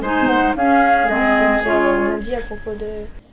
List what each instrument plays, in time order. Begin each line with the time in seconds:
0.00 bassoon G#3, clarinet D#4, oboe C5, flute G#5
0.26 flute F#5
0.55 bassoon C#4, clarinet C#4, oboe G#4, flute F5
1.08 bassoon G#3, clarinet C4, flute D#5
1.63 bassoon C#3, clarinet F4, flute C#5